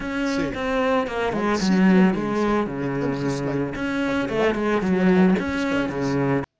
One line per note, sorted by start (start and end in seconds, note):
0.00 0.52 C#4
0.54 1.07 C4
1.07 1.32 A#3
1.32 1.59 G#3
1.60 2.14 F#3
2.14 2.66 G#3
2.66 3.74 C#3
3.75 4.29 C#4
4.29 4.55 A3
4.55 4.81 G#3
4.81 5.34 F#3
5.39 5.89 C#4
5.89 6.43 C#3